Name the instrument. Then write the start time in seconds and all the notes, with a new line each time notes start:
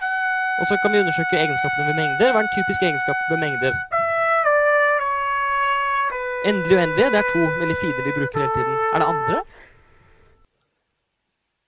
trumpet
0.00 F#5
3.91 E5
4.44 D5
4.99 C#5
6.11 B4
8.33 A4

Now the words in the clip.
Og så kan vi undersøke egenskapene ved mengder. Hva er en typisk egenskap ved mengder? Endelig og uendelig, det er to veldig fine vi bruker hele tiden. Er det andre?